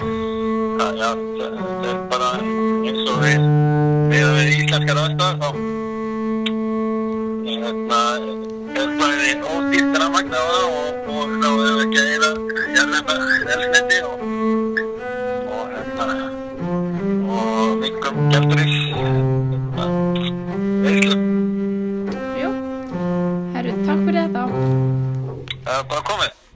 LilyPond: \new Staff \with { instrumentName = "double bass" } { \time 4/4 \tempo 4 = 76 a2 fis4 a4 | d2. a4~ | a2. d'4 | cis'4 b4 a2 |
d'8 c'8 b4 a4 b4 | c'4 f8 g8 a4 d4 | c4 f4 g2 | c'4 f4 g4 c4 | }